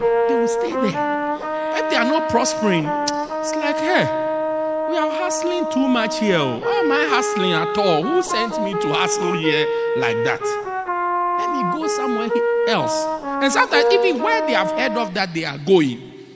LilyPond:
\new Staff \with { instrumentName = "trombone" } { \time 4/4 \tempo 4 = 127 ais4. c'8 d'4 dis'4~ | dis'2 d'4 dis'4~ | dis'1~ | dis'2 ais'4 gis'4~ |
gis'4 fis'8 f'8 dis'8 gis'4. | ais'2 gis'8 fis'8 f'4~ | f'4 gis'4 ais'4 dis'4 | cis'4 ais4 dis'2 | }